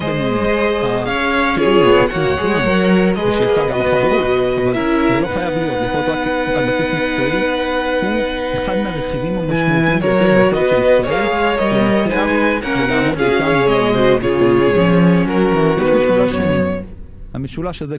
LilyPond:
<<
  \new Staff \with { instrumentName = "violin" } { \time 4/4 \tempo 4 = 114 dis''2 f''4 cis''4 | fis''2 dis''2~ | dis''4 e''4 fis''2~ | fis''1~ |
fis''2 gis''4 cis''4 | dis''4 f''4 dis''4 gis''4 | fis''4 f''4 dis''4 cis''4~ | cis''4 ais'4 b'4 cis''4 | }
  \new Staff \with { instrumentName = "violin" } { \time 4/4 c''2 cis''4 gis'4 | cis''2 b'2~ | b'4 ais'4 b'2~ | b'1~ |
b'2. ais'4 | b'4 cis''2 b'4 | ais'4 gis'8 cis''4 c''8 gis'4~ | gis'4 fis'2. | }
  \new Staff \with { instrumentName = "viola" } { \time 4/4 gis'2. f'4 | fis'8 gis'8 ais'4 gis'4 fis'4~ | fis'4 e'4 dis'2~ | dis'1~ |
dis'2 e'4 fis'4~ | fis'4 gis'4 ais'4 dis'4 | cis'8 dis'8 f'16 fis'16 gis'4 fis'8 f'4 | cis'2 b2 | }
  \new Staff \with { instrumentName = "cello" } { \time 4/4 gis2 cis'4. b8 | ais8 gis8 fis4 gis8 ais8 b4 | b,4 cis'4 b2~ | b1~ |
b2 e4 fis4 | b4 ais8 gis8 g4 gis4 | ais8 c'8 cis'4 gis4 cis4 | f4 fis8 e8 dis8 b,8 fis,4 | }
>>